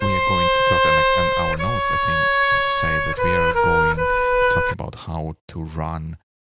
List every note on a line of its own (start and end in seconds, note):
0.00 1.56 C5
1.58 3.16 C#5
3.17 3.54 B4
3.54 3.93 A#4
3.97 4.74 B4